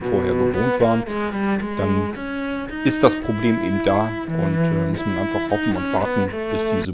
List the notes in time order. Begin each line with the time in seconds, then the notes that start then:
0.00 B2
0.54 B3
0.82 A#3
1.06 G#3
1.33 G3
1.61 G#3
2.15 C#4
2.69 D#4
3.22 E4
4.27 E3
4.97 E4
5.50 D#4
5.75 C#4
6.01 B3
6.31 A3